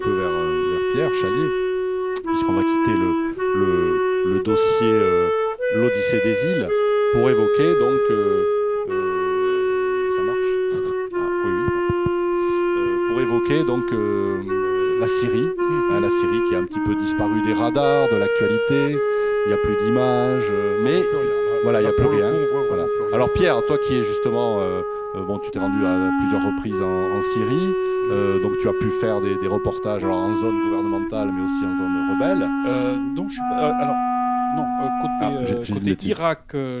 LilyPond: \new Staff \with { instrumentName = "clarinet" } { \time 4/4 \tempo 4 = 54 fis'2 e'4 fis'4 | a'4 b'4 gis'2 | fis'2 f'2~ | f'4 fis'4 f'4 dis'4 |
ais'4 gis'2.~ | gis'2. cis'4 | fis'2. e'4 | cis'2 b2 | }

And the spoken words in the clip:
peu vers, euh, Pierre Chalier, puisqu'on va quitter le, dossier euh, L'Odyssée des îles pour évoquer donc. ça marche? Ah, Oui, oui, marche. Euh, pour évoquer donc euh, la Syrie, mhm. hein, la Syrie qui a un petit peu disparu des radars, de l'actualité. Il n'y a plus d'images, euh, mais voilà, il n'y a plus rien. Alors Pierre, toi qui es justement, bon, tu t'es rendu à plusieurs reprises en, Syrie, donc tu as pu faire des, des, reportages, alors en zone gouvernementale, mais aussi en zone rebelle. non, je suis pas. alors non, euh, côté, ah, euh, Irak, euh,